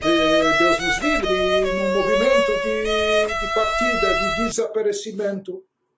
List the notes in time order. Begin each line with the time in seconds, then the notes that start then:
0.01 D#5
0.42 E5
0.79 F#5
1.01 E5
1.23 D#5
1.64 C#5
2.85 D#5
3.28 E5